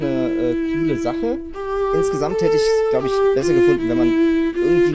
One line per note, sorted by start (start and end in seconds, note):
0.00 1.52 E4
1.54 2.30 G4
2.30 3.00 A4
3.00 3.38 G4
3.42 3.78 F4
3.78 4.54 E4
4.54 4.92 F4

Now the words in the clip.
eine äh, coole Sache. Insgesamt hätte ich, glaube ich, besser gefunden, wenn man irgendwie